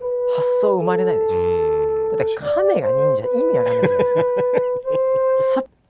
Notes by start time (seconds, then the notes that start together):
0.00 B4
0.78 A4
2.41 D5
2.82 C5
3.22 B4
4.84 C5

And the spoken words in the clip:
発想生まれないでしょ、うん。だって亀が忍者意味わかんないじゃないですか。さっ